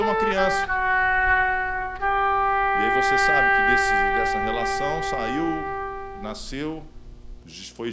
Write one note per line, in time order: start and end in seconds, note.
0.00 0.34 A4
0.35 0.67 G4
0.67 1.99 F#4
1.99 6.38 G4